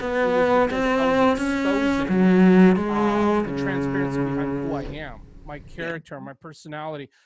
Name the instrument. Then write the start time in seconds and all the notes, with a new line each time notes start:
cello
0.00 B3
0.70 C4
1.37 C#4
2.08 F#3
2.76 G#3
3.45 C#3